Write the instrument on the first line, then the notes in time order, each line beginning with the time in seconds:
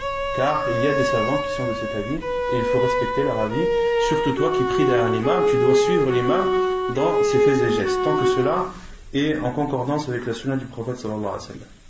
violin
0.00 C#5
2.21 B4
3.49 A#4
4.36 F#4
5.23 G#4
6.08 F#4
6.96 G#4
7.83 F#4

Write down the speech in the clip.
car il y a des savants qui sont de cet avis et il faut respecter leur avis. Surtout toi qui pries derrière un imam, tu dois suivre l'imam dans ses faits et gestes, tant que cela est en concordance avec la sunna du prophète sallallahu alayhi wa sallam.